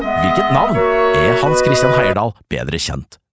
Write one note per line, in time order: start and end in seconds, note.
0.00 0.73 G#3
0.00 0.73 B3
0.00 0.71 D#5
0.00 1.44 E5
0.73 1.41 A#3
0.73 2.13 F#4
0.73 1.44 C#5
1.41 2.11 B3
1.41 2.13 B4
1.41 2.13 D#5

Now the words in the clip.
hvilket navn er Hans Christian Heyerdahl bedre kjent